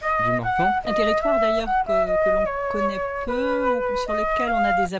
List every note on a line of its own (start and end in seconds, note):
0.01 0.42 D#5
0.42 0.83 F#5
0.83 1.21 D#5
1.21 1.62 E5
1.64 1.85 F#5
1.86 2.06 E5
2.06 2.45 D#5
2.45 3.27 C#5
3.27 4.06 B4
4.06 4.46 D#5
4.46 4.87 F5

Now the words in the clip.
du Morvan. Un territoire d'ailleurs que, que l'on connaît peu ou sur lequel on a des a